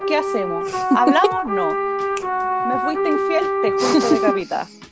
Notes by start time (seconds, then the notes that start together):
0.00 G4
0.72 F#4
1.47 G4
2.21 F#4
2.94 G4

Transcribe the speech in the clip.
¿Qué hacemos? ¿Hablamos? No. ¿Me fuiste infiel? Te justo decapitada.